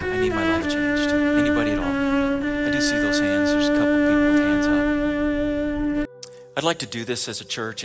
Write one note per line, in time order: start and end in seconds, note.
0.01 0.31 F#4
0.31 0.61 E4
0.61 1.81 D4
1.81 2.42 C#4
2.42 6.05 D4